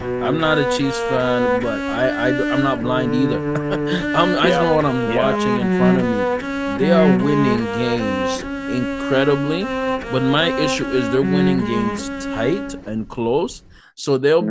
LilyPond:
\new Staff \with { instrumentName = "cello" } { \time 4/4 \tempo 4 = 150 b,4 b4 ais4 b4 | cis'4 d'2 d4~ | d2 d'4 b4 | ais4 gis4 fis4 b4 |
cis'4 fis4 gis4 ais4 | c'4 cis'2. | c'4 ais4 c'4 cis'4 | fis4 gis4 cis'2 | }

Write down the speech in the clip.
I'm not a Chiefs fan, but I I I'm not blind either. I'm I just know what I'm yeah. watching in front of me. They are winning games incredibly, but my issue is they're winning games tight and close. So there'll mm-hmm.